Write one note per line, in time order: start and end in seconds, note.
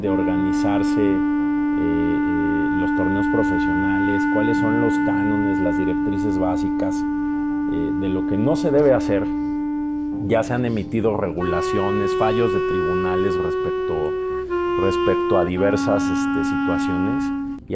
0.00 11.37 D4
11.37 14.47 F#4
14.47 15.50 F4
15.53 17.59 C#4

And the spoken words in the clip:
de organizarse eh, eh, los torneos profesionales, cuáles son los cánones, las directrices básicas de lo que no se debe hacer. Ya se han emitido regulaciones, fallos de tribunales respecto, respecto a diversas este, situaciones. Y